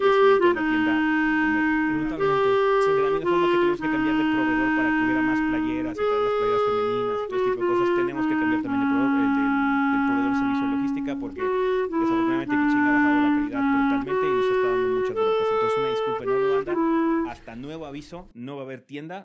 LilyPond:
\new Staff \with { instrumentName = "clarinet" } { \time 4/4 \tempo 4 = 111 g'8. f'16 dis'2. | g'2 f'4 dis'4~ | dis'2. gis'4~ | gis'4. fis'8 f'4 dis'4 |
cis'1~ | cis'4 fis'4 e'4 d'4~ | d'4 cis'4 fis'2 | a'2 g'8. f'16 e'4 | }